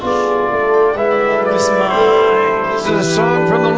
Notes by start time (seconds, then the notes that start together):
0.00 B3 F4 G#4 D5
0.50 A3 A4
0.94 G#3 E4 B4 E5
1.45 D5
1.89 A3 A4 C5
2.84 E3 G4 B4
3.32 D4